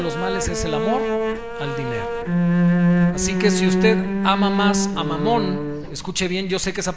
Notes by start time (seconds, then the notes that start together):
0.00 A#3
0.48 A3
1.36 A#3
2.26 F3
3.13 F#3
4.05 G3
4.93 D3